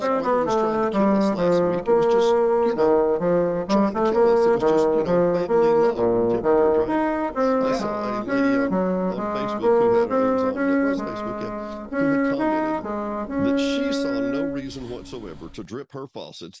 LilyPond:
\new Staff \with { instrumentName = "bassoon" } { \time 4/4 \tempo 4 = 131 c'8 b8 a4 g4 f4 | ais2 dis4 f4 | g8 a8 ais4 dis4 f4 | ais4 ais,4 dis4 dis'4 |
c'4 gis4 cis'4 fis4 | gis4 ais4 c'4 cis'4 | gis2 cis'4 dis'4 | gis4 cis'2. | }